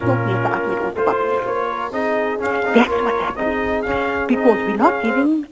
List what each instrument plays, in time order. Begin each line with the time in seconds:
0.00 tuba A#2, trombone C#4, horn F4, trumpet A#4
0.46 tuba A#3
0.94 tuba A3, trombone F4, horn C5, trumpet C5
1.46 tuba A#3, trumpet C#5
1.68 horn A#4
1.91 tuba C4, trombone D#4, horn G#4, trumpet D#5
2.39 trombone C#4, tuba C#4, trumpet F5
2.64 tuba C4, trombone D#4
2.86 tuba A#3, trombone F4, horn A#4, trumpet C#5
3.35 tuba C4, trombone D#4, horn G#4, trumpet D#5
3.82 trombone C#4, tuba C#4, trumpet F5
4.30 tuba C4, trombone D#4, trumpet D#5
4.78 tuba C#4, trombone C#4, trumpet F5
5.04 trombone C4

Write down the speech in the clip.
snotneuse af met ons papier. That's what's happening. Because we're not giving